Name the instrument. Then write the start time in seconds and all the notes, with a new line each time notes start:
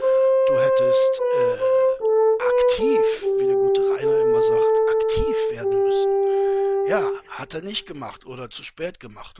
horn
0.00 C5
1.17 B4
1.58 C5
2.00 A4
2.40 B4
2.78 A4
3.21 G4
4.00 A4
5.60 G4